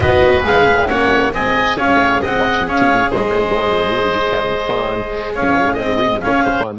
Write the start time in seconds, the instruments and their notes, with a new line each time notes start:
0.00 double bass B3, viola F#4, oboe B4, clarinet D#5
0.43 double bass G#3, viola G#4, clarinet F5
0.86 double bass A#3, viola C#4, oboe C#5, clarinet F#5
1.32 double bass C4, viola G#4, oboe D#5, clarinet G#5
1.76 double bass C#4, oboe C#5, clarinet F5
2.21 double bass C4, oboe D#5, clarinet F#5
2.67 double bass C#4, oboe C#5, clarinet F5
3.10 double bass G#3, oboe C5, clarinet D#5
5.34 double bass C#4, oboe C#5, clarinet F5
5.73 double bass C4, oboe D#5, clarinet D#5
6.20 double bass C#4, oboe C#5, clarinet F5
6.43 oboe C5